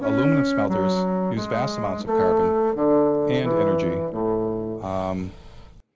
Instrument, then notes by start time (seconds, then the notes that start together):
bassoon
0.00 C#4
0.68 F#3
1.35 G#3
2.06 A3
2.75 D3
3.42 E3
4.11 A2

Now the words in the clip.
aluminum smelters use vast amounts of carbon and energy. Um,